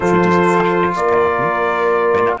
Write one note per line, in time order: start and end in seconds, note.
0.00 0.95 F3
0.00 2.38 F4
0.00 0.95 A4
0.00 0.95 C5
0.95 2.38 A#3
0.95 2.38 A#4
0.95 2.38 D5